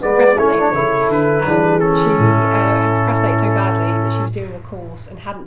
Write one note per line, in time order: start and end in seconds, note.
0.00 0.36 G#3
0.00 0.36 B3
0.00 0.35 B4
0.00 0.38 D5
0.35 0.72 A3
0.35 0.56 C#4
0.35 0.71 E4
0.35 1.10 C#5
0.56 0.73 D4
0.72 1.08 C#3
0.72 1.45 E4
0.72 1.46 A4
1.08 1.44 D3
1.08 1.79 B4
1.45 2.18 E3
1.45 1.80 D4
1.45 2.15 G#4
1.79 4.33 C#4
1.79 4.32 A4
2.15 4.35 A2
2.15 4.32 E4